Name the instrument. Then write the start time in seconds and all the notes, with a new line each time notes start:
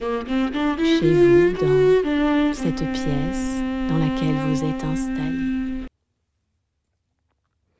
viola
0.00 A#3
0.27 C4
0.52 D4
0.77 E4
1.02 F4
1.56 F#4
2.03 D4
2.57 C4